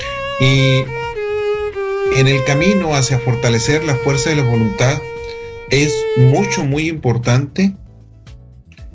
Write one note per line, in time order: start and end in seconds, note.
0.00 0.56 C#5
0.56 0.85 C5
0.87 1.15 A#4
1.15 1.72 G#4
1.73 2.29 G4
2.29 2.86 C5
2.86 5.74 A#4
5.80 6.34 A4
6.34 6.63 A#4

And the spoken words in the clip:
Y en el camino hacia fortalecer la fuerza de la voluntad es mucho, muy importante